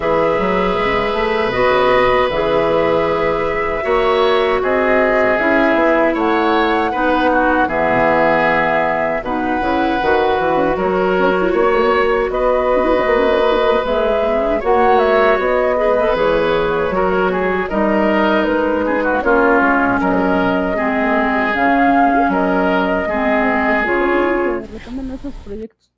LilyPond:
<<
  \new Staff \with { instrumentName = "flute" } { \time 4/4 \tempo 4 = 78 e''2 dis''4 e''4~ | e''2 dis''4 e''4 | fis''2 e''2 | fis''2 cis''2 |
dis''2 e''4 fis''8 e''8 | dis''4 cis''2 dis''4 | b'4 cis''4 dis''2 | f''4 dis''2 cis''4 | }
  \new Staff \with { instrumentName = "oboe" } { \time 4/4 b'1~ | b'4 cis''4 gis'2 | cis''4 b'8 fis'8 gis'2 | b'2 ais'4 cis''4 |
b'2. cis''4~ | cis''8 b'4. ais'8 gis'8 ais'4~ | ais'8 gis'16 fis'16 f'4 ais'4 gis'4~ | gis'4 ais'4 gis'2 | }
  \new Staff \with { instrumentName = "clarinet" } { \time 4/4 gis'2 fis'4 gis'4~ | gis'4 fis'2 e'4~ | e'4 dis'4 b2 | dis'8 e'8 fis'2.~ |
fis'2 gis'4 fis'4~ | fis'8 gis'16 a'16 gis'4 fis'4 dis'4~ | dis'4 cis'2 c'4 | cis'2 c'4 f'4 | }
  \new Staff \with { instrumentName = "bassoon" } { \time 4/4 e8 fis8 gis8 a8 b4 e4~ | e4 ais4 c'4 cis'8 b8 | a4 b4 e2 | b,8 cis8 dis8 e8 fis4 ais4 |
b4 ais4 gis4 ais4 | b4 e4 fis4 g4 | gis4 ais8 gis8 fis4 gis4 | cis4 fis4 gis4 cis4 | }
>>